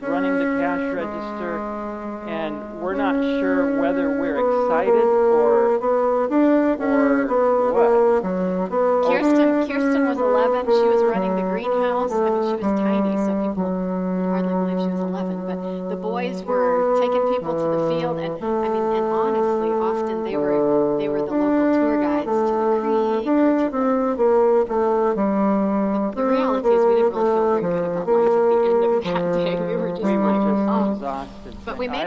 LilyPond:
\new Staff \with { instrumentName = "bassoon" } { \time 4/4 \tempo 4 = 62 cis'4 gis2 cis'4~ | cis'8 b8 ais4 b8 d'8 cis'8 b8 | ais8 fis8 b8 d'8 cis'8 b8 ais8 fis8 | b8 a8 g4 fis2~ |
fis4 b4 e4 a4~ | a4 d4 d'4 a4 | d'8 c'8 ais8 a8 g4 c'8 ais8 | a8 f8 ais4 f4 g4 | }